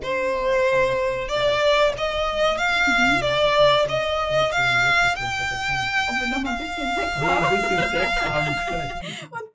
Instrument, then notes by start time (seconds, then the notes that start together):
violin
0.02 C5
1.28 D5
1.97 D#5
2.57 F5
3.21 D5
3.89 D#5
4.52 F5
5.15 G5
6.45 F5